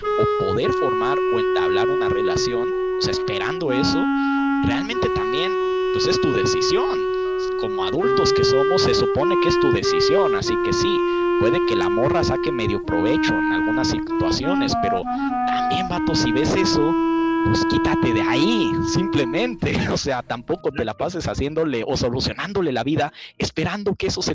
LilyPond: \new Staff \with { instrumentName = "clarinet" } { \time 4/4 \tempo 4 = 98 gis'4 fis'2.~ | fis'2 cis'2 | fis'1~ | fis'4 g'2 f'4 |
g'4 f'2.~ | f'4 dis'2 e'8 cis'8 | ais8 b16 cis'16 b4 dis'4 e'4~ | e'1 | }